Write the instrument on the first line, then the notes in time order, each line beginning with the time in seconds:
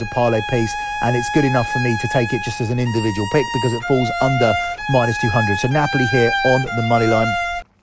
violin
0.00 G#5
2.85 A#5
3.81 F5
4.77 G#5
5.71 G5
6.66 F5